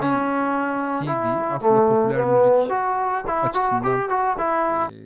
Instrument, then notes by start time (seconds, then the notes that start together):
trombone
0.00 C#4
1.06 E4
1.60 A3
2.14 B3
2.69 F#4
3.27 E4
3.54 F#4
3.83 G4
4.09 F#4
4.38 E4